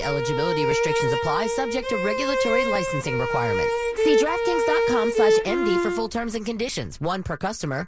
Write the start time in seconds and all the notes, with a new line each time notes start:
0.00 A#4
1.82 C5
3.04 A#4
3.96 A4
4.26 A#4
5.14 A4
5.47 F4